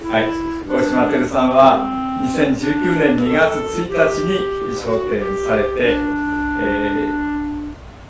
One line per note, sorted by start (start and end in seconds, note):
0.00 0.65 E4
0.65 1.29 D4
1.31 2.58 C4
2.58 3.22 D4
3.22 3.87 A4
3.88 4.82 G4
4.82 5.15 F#4
5.17 5.81 G4
5.81 7.74 D4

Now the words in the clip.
はい。大島てるさんは 2019年2月1日に昇天されて、えー